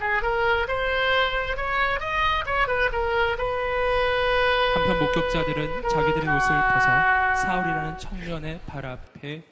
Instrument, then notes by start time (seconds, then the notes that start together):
oboe
0.00 G#4
0.22 A#4
0.68 C5
1.56 C#5
2.00 D#5
2.45 C#5
2.67 B4
2.92 A#4
3.37 B4
5.82 A#4
6.25 F#4